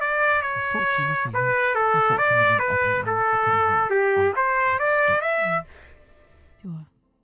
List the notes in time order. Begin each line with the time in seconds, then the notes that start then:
0.00 D5
0.42 C#5
1.33 B4
1.75 A4
2.18 D5
2.59 B4
3.06 A4
3.90 G4
4.36 C5
4.79 D5
5.21 E5